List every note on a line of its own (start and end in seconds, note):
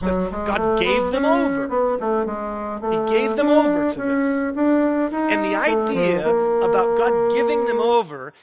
0.01 0.30 F#3
0.31 0.56 G#3
0.56 0.84 A3
0.84 1.12 B3
1.12 1.69 C#4
1.69 1.97 B3
2.00 2.25 A3
2.25 2.80 G#3
2.80 3.37 A3
3.39 3.95 D4
3.96 4.53 C#4
4.55 5.11 D4
5.11 5.65 D#4
5.65 5.93 A3
5.93 6.22 F3
6.23 7.93 A#3